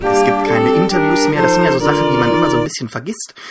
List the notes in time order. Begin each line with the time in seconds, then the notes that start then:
0.00 G3 A#3 D4 G4
0.45 C4 A4
0.87 D4 G4 A#4
1.33 F3 D#4 A4 C5
1.78 D3 F4 A#4 D5
2.26 D#3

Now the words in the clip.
es gibt keine Interviews mehr. Das sind ja so Sachen, die man immer so ein bisschen vergisst,